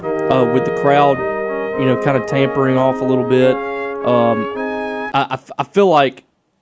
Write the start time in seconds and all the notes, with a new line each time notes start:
0.00 D#3 A#3 G4 D#5
0.56 F3 G#4
1.15 G3 D#4 A#4
1.47 C#4
1.70 G#3 C4
1.99 G#4
2.29 A#3 C#4
2.57 G4
2.85 C4 D#4 G#4
3.39 C#4 F5
4.00 C#5
4.54 C4 D#4 G#5